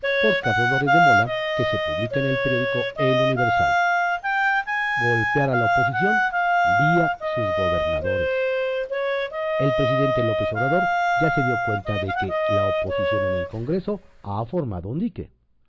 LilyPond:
\new Staff \with { instrumentName = "clarinet" } { \time 4/4 \tempo 4 = 142 cis''4 fis''4 f''4 dis''4~ | dis''4 cis''2 dis''4 | f''2 g''4 gis''4~ | gis''4 f''4 fis''4 f''4~ |
f''4 dis''2 c''4~ | c''4 cis''4 dis''2~ | dis''4 f''2. | dis''8 f''16 fis''16 dis''4. cis''4. | }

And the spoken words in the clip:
por Carlos Dores de Mola, que se publica en el periódico El Universal. Golpear a la oposición vía sus gobernadores. El presidente López Obrador ya se dio cuenta de que la oposición en el Congreso ha formado un dique.